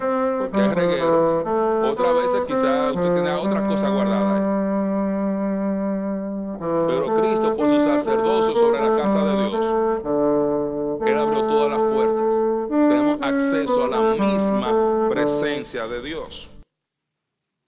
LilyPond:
\new Staff \with { instrumentName = "bassoon" } { \time 4/4 \tempo 4 = 123 c'4 g8 f8 e4 a4 | b4 c'4 f4 g4~ | g1~ | g4. e4 a4 d'8~ |
d'8 a4 ais8 a8 g4 a8~ | a8 d2 a4.~ | a2 d'4 cis'4 | b8 a8 g4 a4 d4 | }